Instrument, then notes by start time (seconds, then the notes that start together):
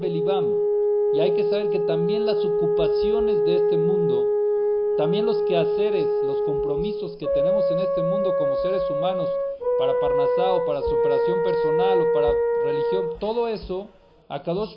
horn
0.00 G#4
7.22 C#5
9.61 B4
10.79 A#4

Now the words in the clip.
belibam. Y hay que saber que también las ocupaciones de este mundo, también los quehaceres, los compromisos que tenemos en este mundo como seres humanos, para Parnasá o para superación personal o para religión, todo eso, Akadosh